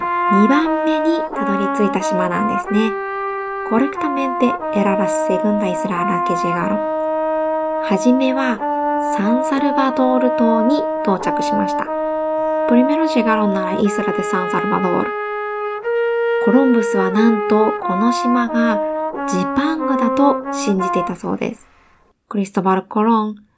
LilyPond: \new Staff \with { instrumentName = "trombone" } { \time 4/4 \tempo 4 = 91 f'4 dis'4 cis'4 dis'8 f'8 | g'2 f'4 dis'4~ | dis'4 f'4 dis'2~ | dis'4 d'4 dis'8 d'8 dis'4~ |
dis'4 d'4 dis'2~ | dis'4 gis'2. | ais'2 gis'4 f'4 | dis'4 cis'4 c'4 cis'8 f'8 | }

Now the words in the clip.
2番目にたどり着いた島なんですね。コレクタメンテエララスセグンダイスラーラケジェガロン。はじめはサンサルバドール島に到着しました。プリメロジェガロンならイスラでサンサルバドール。コロンブスはなんとこの島がジパングだと信じていたそうです。クリストバルコロン、